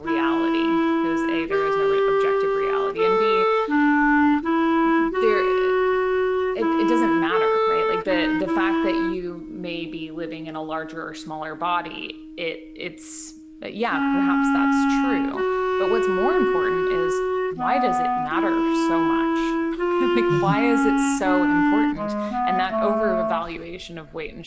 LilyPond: \new Staff \with { instrumentName = "clarinet" } { \time 4/4 \tempo 4 = 82 e'2 g'2 | a'4 d'4 e'4 fis'4~ | fis'4 e'4 a'4 dis'8 e'8~ | e'8 dis'2.~ dis'8~ |
dis'2. cis'4~ | cis'4 fis'2. | b4 e'2 f'4 | cis'4 d'4 gis8 b8 a4 | }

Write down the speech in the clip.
reality because a there is no re- objective reality and b there it, it doesn't matter right? Like the the fact that you may be living in a larger or smaller body it it's yeah perhaps that's true. But what's more important is why does it matter so much? Like why is it so important? And that over evaluation of weight and